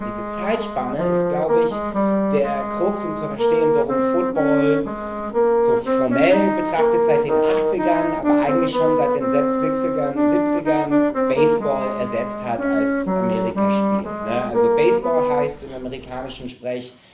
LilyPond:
\new Staff \with { instrumentName = "bassoon" } { \time 4/4 \tempo 4 = 124 gis2 f4 ais8 gis8 | g4 gis2 ais4 | c'4 cis'4 gis4 ais4 | c'8 cis'8 dis'4 ais4 dis4 |
dis'4 d'8 c'8 b4 c'4~ | c'4 d'4 dis'8 d'8 c'8 ais8 | gis2 cis'4 fis4 | g4 gis4 ais4 b4 | }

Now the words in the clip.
diese Zeitspanne ist, glaube ich, der Krux, um zu verstehen, warum Football so formell betrachtet seit den 80ern, aber eigentlich schon seit den 60ern, 70ern Baseball ersetzt hat als Amerikaspiel. Ne? Also Baseball heißt im amerikanischen Sprech